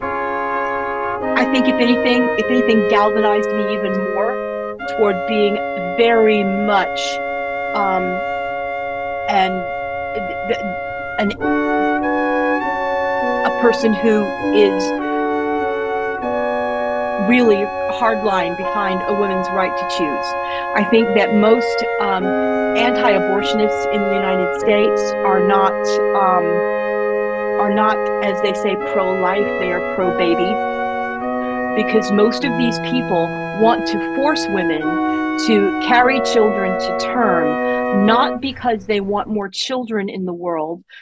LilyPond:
<<
  \new Staff \with { instrumentName = "trumpet" } { \time 4/4 \tempo 4 = 50 cis''4 dis''2. | f''1~ | f''4. fis''8 gis''8 a''4 gis''8~ | gis''8 fis''4 gis''2~ gis''8~ |
gis''4. f''4 fis''4 f''8~ | f''8 dis''2.~ dis''8 | e''4 fis''4 dis''4 gis''4~ | gis''4 fis''4 e''4 dis''4 | }
  \new Staff \with { instrumentName = "horn" } { \time 4/4 gis'4. ais'8 c''2 | cis''1~ | cis''4. a'8 b'8 cis''4. | b'8 a'4 d''4 cis''4.~ |
cis''2~ cis''8 dis''4 cis''8~ | cis''8 c''2.~ c''8 | cis''2 b'2~ | b'2 cis''4 b'4 | }
  \new Staff \with { instrumentName = "trombone" } { \time 4/4 f'4 dis'4 gis'2~ | gis'1~ | gis'4. fis'2 f'8~ | f'8 fis'2. f'8~ |
f'4. ais'4 gis'4.~ | gis'1~ | gis'4 fis'2 e'4~ | e'4 fis'2. | }
  \new Staff \with { instrumentName = "tuba" } { \time 4/4 cis'4 c'4 gis2 | cis'1~ | cis'4. d'4 cis'8 b8 cis'8 | d'4 cis'8 b4 cis'4.~ |
cis'2~ cis'8 c'4 cis'8~ | cis'8 gis2.~ gis8 | cis'8 b8 ais4 b4 e4 | e'4 dis'4 ais4 b4 | }
>>